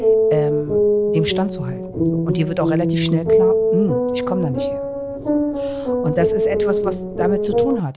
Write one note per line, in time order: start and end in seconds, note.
0.00 0.65 A3
0.68 1.27 G#3
1.27 1.92 F#3
1.96 2.26 E3
2.26 2.59 F#3
2.59 3.24 E3
3.25 3.87 A3
3.87 4.53 B3
4.54 5.19 C#4
5.25 5.52 D4
5.52 5.85 C#4
5.85 6.17 B3
6.18 6.51 A3
6.52 6.83 G#3
6.83 7.15 F#3
7.17 7.49 G#3
7.52 7.80 A#3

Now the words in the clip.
ähm, dem standzuhalten. So. Und dir wird auch relativ schnell klar, mh, hm, ich komme da nicht her. So. Und das ist etwas, was damit zu tun hat.